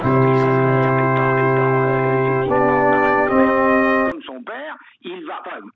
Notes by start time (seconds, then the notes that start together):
0.00 C3 E4 G4 C5
2.47 B3 D4 D5
3.28 C4 D#5